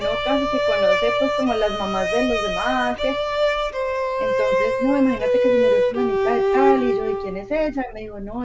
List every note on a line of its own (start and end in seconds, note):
0.00 1.46 D5
1.46 2.94 D#5
2.98 3.72 D5
3.72 5.19 C5
5.19 5.93 B4
5.93 7.41 G4